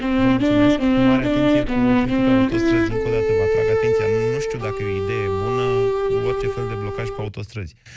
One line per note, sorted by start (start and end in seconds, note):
0.00 0.39 C4
0.39 0.79 D4
0.79 1.20 C4
1.23 1.64 D4
1.67 2.07 B3
2.07 2.49 C4
2.51 2.90 E4
2.90 4.57 A4
4.59 7.28 G4